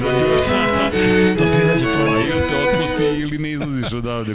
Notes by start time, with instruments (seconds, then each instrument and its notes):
0.00 cello B3, viola F#4, violin B4 D#5
0.24 cello A3
0.44 cello G#3, viola B3, violin E5
0.70 viola C#4
0.91 cello F#3, viola D#4, violin A4 F#5
1.34 cello E3, viola E4, violin G#4 G#5
1.81 cello A3, violin C#5 F#5
2.06 violin G#5
2.15 violin A5
2.25 cello B3, violin B4 F#5
2.75 viola D#4
2.95 violin A4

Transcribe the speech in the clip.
Zaklju... dok ne izađe proizvod. Pa ili te otpusti ili ne izlaziš odavde.